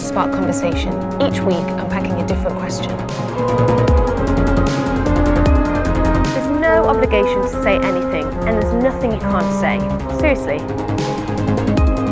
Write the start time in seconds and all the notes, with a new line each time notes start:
0.00 C#4
0.83 F#3
3.32 B3
4.14 C#4
5.02 D4
5.86 D#4
6.66 A3
7.08 B3
7.51 C4
8.33 F3
9.20 G3
10.01 C3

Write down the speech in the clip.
spark conversation, each week unpacking a different question. There's no obligation to say anything, and there's nothing you can't say. Seriously.